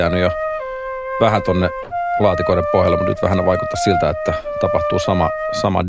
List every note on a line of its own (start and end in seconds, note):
0.00 0.59 D#5
0.59 1.85 C5
1.90 2.20 F5
2.20 2.51 D#5
2.51 3.14 D5
3.14 3.73 D#5
3.73 4.05 F5
4.09 4.41 D#5
4.43 5.02 D5
5.02 5.65 D#5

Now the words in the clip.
jäänyt jo vähän tonne laatikoiden pohjalle, mutta nyt vähän vaikuttaa siltä, että tapahtuu sama, sama